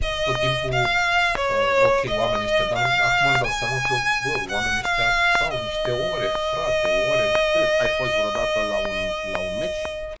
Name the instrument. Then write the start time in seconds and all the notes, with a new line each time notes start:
violin
0.02 D#5
0.71 F5
1.36 C#5
2.07 D#5
2.75 F5
3.43 G#5
4.49 F#5
4.83 F5
5.50 D#5